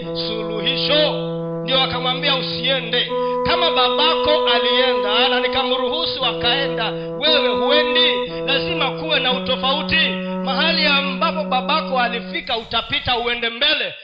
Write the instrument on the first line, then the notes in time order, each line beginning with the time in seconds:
bassoon
0.00 E3
3.07 B3
6.20 E3
7.23 B3
8.26 E3
9.29 F#3